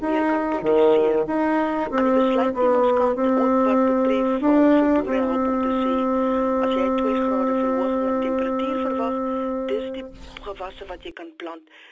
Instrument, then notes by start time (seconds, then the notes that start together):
bassoon
0.00 D#4
0.62 D#3
1.27 D#4
1.90 C4
2.54 B3
3.15 C4
4.40 D4
5.05 C4